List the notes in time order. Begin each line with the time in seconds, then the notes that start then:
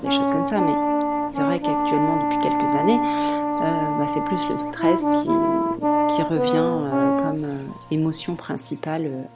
0.00 C#4
0.52 D4
1.31 C#4
1.58 D4
4.76 E4
5.00 D4
5.23 E4
5.78 D4
6.32 B3
6.86 C#4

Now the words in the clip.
des choses comme ça, mais c'est vrai qu'actuellement, depuis quelques années, euh, bah, c'est plus le stress qui, revient euh, comme euh, émotion principale